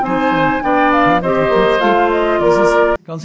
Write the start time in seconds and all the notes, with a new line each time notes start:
0.00 C4 D#4 C5 G#5
0.61 B3 D4 D5 G5
0.92 F5
1.21 C4 G4 C5 D#5
1.49 A#3
1.79 A3 F4 F5
2.10 D#5
2.39 A#3 A#4 D5